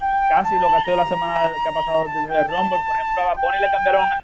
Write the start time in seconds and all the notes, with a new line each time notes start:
0.00 G5
0.43 A5
0.84 A#5
2.06 A5
2.29 G5
2.47 A5
3.36 G5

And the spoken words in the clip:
casi lo que ha sido la semana que ha pasado del Royal Rumble. Por ejemplo, a Bunny le cambiaron el